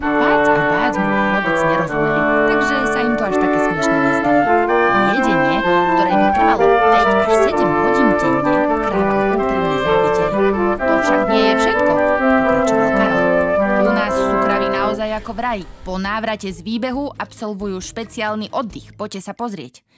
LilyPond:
<<
  \new Staff \with { instrumentName = "flute" } { \time 4/4 \tempo 4 = 128 a'2 b'4 cis''4 | d''1 | e''4 f''4 g''2 | a''4 g''4 f''4 e''4 |
d''1 | e''8 d''2~ d''8 e''4~ | e''4 d''4 e''2 | d''2 c''2 | }
  \new Staff \with { instrumentName = "oboe" } { \time 4/4 fis'2 g'2 | fis'2. a'4~ | a'2 d''4 c''4~ | c''4 b'8 cis''8 d''4. cis''8 |
a'2 g'8 a'8 b'4 | c''2 b'8 a'8 g'4 | a'4. g'4. a'4~ | a'4 g'8 f'8 e'2 | }
  \new Staff \with { instrumentName = "saxophone" } { \time 4/4 d'2. e'4 | a2. fis'4 | e'4 d'8 f'4. e'4 | f'8 e'8 d'8 e'8 g'8 a'8 ais'8 a'16 g'16 |
f'4. e'8 d'4 g'4~ | g'4 a'4 g'8 f'8 e'8 d'8 | c'4 d'4 c'2~ | c'4 b4 g2 | }
  \new Staff \with { instrumentName = "bassoon" } { \time 4/4 d2 g4 e4 | d2. d'4 | cis'4 d'8 a8 ais8 g8 c'4 | f4 g8 a8 ais8 a8 g8 a8 |
d4 d'8 c'8 b8 a8 g4 | c'4 f4 g4 c'8 b8 | a4 b4 c'8 b8 a8 g8 | f4 g4 c2 | }
>>